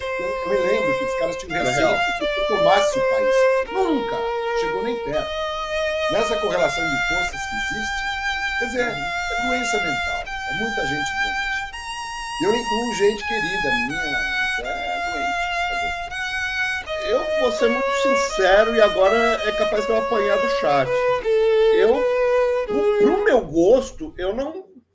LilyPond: \new Staff \with { instrumentName = "violin" } { \time 4/4 \tempo 4 = 82 c''2 f''4 d''4 | c''4 ais'2 dis''4~ | dis''4 f''4 g''2 | f''2 g''2 |
ais''2 gis''4 fis''4 | f''2 fis''4 dis''4 | cis''4 dis''4 e''8 dis''8 cis''4~ | cis''8 b'8 a'4 b'4 gis'4 | }